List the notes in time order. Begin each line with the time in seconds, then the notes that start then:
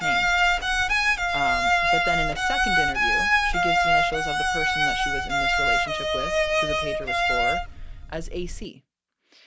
0.00 F5
0.61 F#5
0.89 G#5
1.17 F5
2.35 F#5
2.94 G#5
3.53 F5
4.12 F#5
5.29 F5
5.87 D#5
7.06 F5